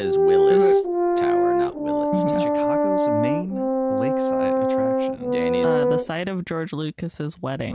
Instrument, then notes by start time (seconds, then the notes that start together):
horn
0.00 G4
0.83 F4
1.74 D4
3.48 C4
5.18 B3